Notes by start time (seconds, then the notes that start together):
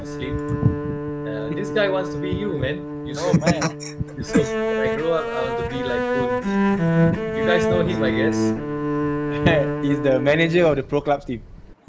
0.00 D3
4.27 A3
4.99 A#3
5.70 B3
6.43 G3
6.78 E3
7.15 A3
7.86 A2
8.56 D3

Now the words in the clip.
to sleep. Uh, this guy wants to be you, man. Yusuf. Oh man, Yusuf. When I grow up, I want to be like Kun. You guys know him, I guess. He's the manager of the pro clubs team.